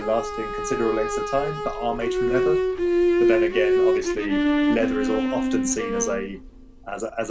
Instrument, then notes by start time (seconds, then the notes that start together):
viola
0.00 G#4
2.00 F#4
2.77 F4
3.51 F#4
4.04 F4
4.17 D#4
4.28 D4
4.77 C4
5.77 A#3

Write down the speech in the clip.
lasting considerable lengths of time, but are made from leather. But then again, obviously, leather is often seen as a as a, as